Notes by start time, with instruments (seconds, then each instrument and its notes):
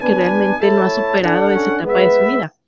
0.00 tuba B3, trombone D4, horn B4, trumpet G#5
0.60 tuba A3, trombone E4, horn C#5, trumpet A5
1.21 trombone D4, tuba D4, horn A4, trumpet F#5
1.53 trombone C#4
1.82 tuba G#3, trombone B3, horn B4, trumpet E5